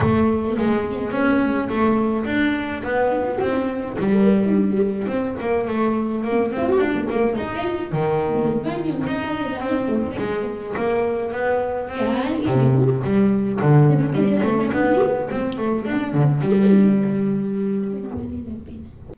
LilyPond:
\new Staff \with { instrumentName = "double bass" } { \time 4/4 \tempo 4 = 106 a4 gis4 cis'4 a4 | d'4 b4 c'4 g4~ | g4 c'8 ais8 a4 ais8 c'8 | d'8 ais8 dis'4 dis2 |
dis'4 c'4 gis4 ais4 | b4 c'4 c4 g4 | d4 g8 a8 b4 c'8 a8 | d'8 d8 g2. | }